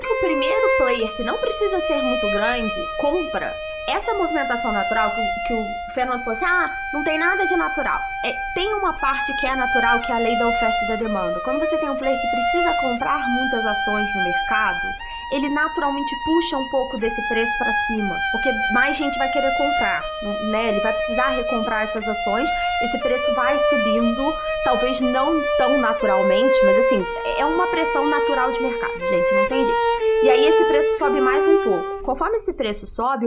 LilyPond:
\new Staff \with { instrumentName = "violin" } { \time 4/4 \tempo 4 = 60 c''4 dis''2. | f''2 g''2~ | g''4 gis''8 g''8 f''4 dis''4 | f''4 g''2 ais''4~ |
ais''4 gis''4 g''4 f''4 | dis''2 f''4 d''4 | dis''4 d''4 c''4 ais'4~ | ais'4 c''8 ais'8 a'4 g'4 | }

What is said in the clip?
que o primeiro player, que não precisa ser muito grande, compra, essa movimentação natural que, que, o Fernando falou assim: ah, não tem nada de natural. É, tem uma parte que é natural, que é a lei da oferta e da demanda. Quando você tem um player que precisa comprar muitas ações no mercado, ele naturalmente puxa um pouco desse preço para cima, porque mais gente vai querer comprar, né? Ele vai precisar recomprar essas ações, esse preço vai subindo, talvez não tão naturalmente, mas assim, é uma pressão natural de mercado, gente, não tem jeito. E aí esse preço sobe mais um pouco. Conforme esse preço sobe,